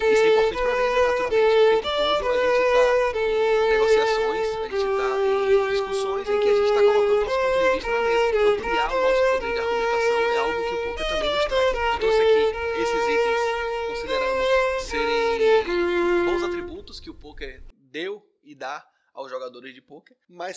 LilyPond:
\new Staff \with { instrumentName = "violin" } { \time 4/4 \tempo 4 = 115 a'4 b'4. a'4 d''8~ | d''16 b'4.~ b'16 a'2~ | a'4 g'2. | gis'2 c''4 ais'4 |
gis'8 ais'8 c''4 ais'2~ | ais'4 dis''8 d''8 c''8 ais'8 a'4 | ais'2. c''4~ | c''8 ais'4 a'8 f'2 | }